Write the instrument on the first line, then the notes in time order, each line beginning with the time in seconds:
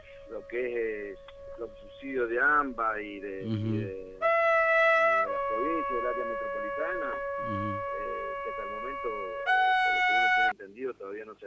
trumpet
0.00 C#5
4.21 E5
5.25 C#5
9.45 F#5